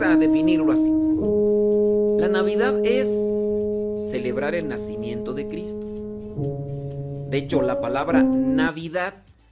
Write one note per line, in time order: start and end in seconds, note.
0.00 1.15 D#4
1.21 6.37 G#3
6.37 7.52 C#3
7.52 8.09 C#4
8.11 8.67 C4